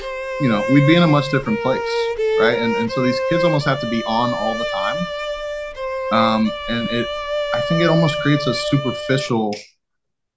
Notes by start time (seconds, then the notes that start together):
0.00 C5
1.44 A#4
2.17 A4
2.51 A#4
2.88 C5
3.59 D5
5.74 C5
6.44 D5